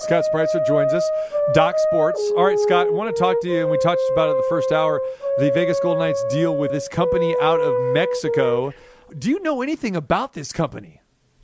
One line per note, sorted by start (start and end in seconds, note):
0.00 1.30 D#5
1.30 1.71 D5
1.71 2.14 D#5
2.14 3.01 G#4
3.02 3.45 A#4
3.46 5.20 C5
5.20 6.93 C#5
6.93 8.23 B4
8.23 8.66 A#4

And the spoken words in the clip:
Scott Spreitzer joins us. Doc Sports. All right, Scott, I want to talk to you, and we touched about it the first hour. The Vegas Golden Knights deal with this company out of Mexico. Do you know anything about this company?